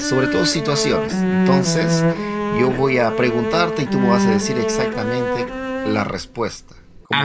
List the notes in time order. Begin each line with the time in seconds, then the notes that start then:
0.00 D4
0.55 A3
1.11 F#3
1.64 E3
2.15 G#3
2.76 A3
3.87 G3
4.40 A3
4.92 B3
5.48 C4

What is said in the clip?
sobre todo situaciones. Entonces, yo voy a preguntarte y tú me vas a decir exactamente la respuesta. ¿Cómo,